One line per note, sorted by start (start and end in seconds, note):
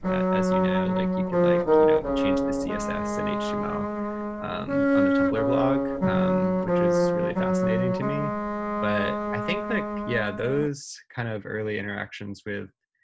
0.03 1.30 F#3
1.30 1.64 F3
1.65 1.98 D#3
2.02 2.67 C#3
2.67 4.66 G#3
4.66 5.32 C#4
5.32 5.99 C#3
6.00 6.65 F#3
6.65 7.32 F3
7.34 7.99 F#3
7.99 10.66 G#3